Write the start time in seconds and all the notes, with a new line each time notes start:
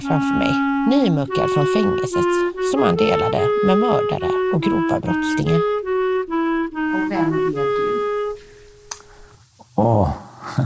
0.00 C#4
1.27 F#4
2.09 F4
2.54 F#4
2.73 G#4
2.95 A4
3.35 G#4
4.16 F#4
4.58 E4
5.03 D#4
5.43 G#4
5.82 F#4
6.27 E4
6.71 D#4
7.10 E4
7.29 F#4
7.52 G#4